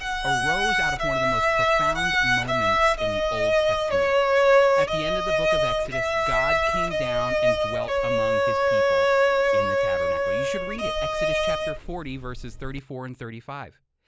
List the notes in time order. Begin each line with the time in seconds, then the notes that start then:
0.00 F#5
0.99 E5
1.95 F#5
2.47 E5
2.97 D#5
3.90 C#5
4.87 D#5
5.91 E5
6.89 D#5
7.87 C#5
10.78 D#5